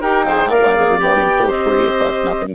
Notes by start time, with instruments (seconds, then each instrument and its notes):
0.00 bassoon D#4, clarinet G4, oboe A#4, flute G5
0.27 clarinet G#4, oboe C5
0.49 bassoon A#3, clarinet A#4, oboe D5, flute F5
0.75 clarinet G#4
0.97 bassoon B3, clarinet G4, flute G5
1.47 bassoon C4, oboe C5, flute D#5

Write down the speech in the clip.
uh, hotline every morning for free. It costs nothing.